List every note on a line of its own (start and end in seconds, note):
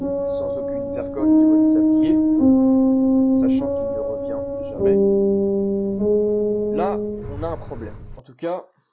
0.00 1.18 C#4
1.18 2.38 D#4
2.38 3.57 C4
3.57 4.77 C#4
4.78 5.98 G3
5.98 7.18 G#3